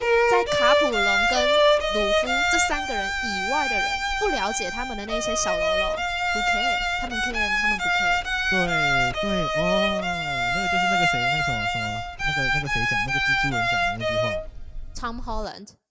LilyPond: \new Staff \with { instrumentName = "violin" } { \time 4/4 \tempo 4 = 133 ais'4 d''4 f''4 d''4 | dis''4 f''4 g''2~ | g''2.~ g''16 dis''8.~ | dis''4~ dis''16 f''2~ f''8 fis''16~ |
fis''16 gis''4 f''4 fis''4 f''8.~ | f''16 dis''2 f''4.~ f''16~ | f''2. g''4 | gis''4 g''4 f''4 dis''4 | }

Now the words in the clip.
在卡普隆跟。鲁夫这三个人以外的人不了解他们的那些小喽啰，Who care？他们 care 吗？他们不 care。对对哦，那个就是那个谁，那个什么什么，那个那个谁讲那个蜘蛛人讲的那句话。Tom Holland，